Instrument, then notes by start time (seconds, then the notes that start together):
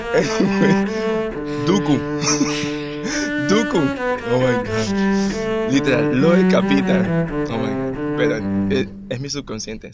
cello
0.00 A#3
0.24 A3
0.44 G3
0.87 A3
1.34 D3
3.11 D4
3.75 C#4
3.96 B3
4.19 A#3
4.43 B3
4.66 A3
4.85 G3
5.32 A3
5.73 D3
6.19 F#3
6.61 G3
6.82 F#3
7.06 E3
7.29 D3
7.50 C3
7.95 D3
8.39 G2